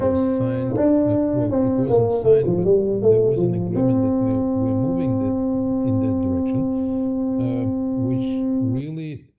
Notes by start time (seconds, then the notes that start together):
0.00 C4
0.76 D4
1.50 C4
1.89 A#3
2.23 A3
2.45 F3
2.64 G3
3.02 A3
3.36 F3
3.75 C4